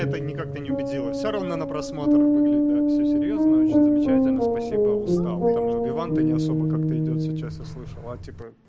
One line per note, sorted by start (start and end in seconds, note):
0.00 0.67 C#3
0.67 2.02 C#4
2.02 3.35 D4
3.35 3.69 D#4
3.71 4.04 D4
4.05 4.38 C4
4.38 4.70 A#3
4.70 5.04 G#3
5.07 5.40 F3
5.40 6.06 A#3
6.06 7.41 D#3